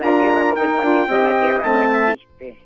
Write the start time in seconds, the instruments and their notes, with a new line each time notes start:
0.00 bassoon D4, saxophone F4 A#4, trumpet A#5
0.55 bassoon D#4, saxophone D#4, trumpet G5
0.82 bassoon D4, saxophone F4
1.07 bassoon C4, saxophone G4 D#5
1.62 bassoon A3, saxophone C4, trumpet A5
1.91 saxophone E5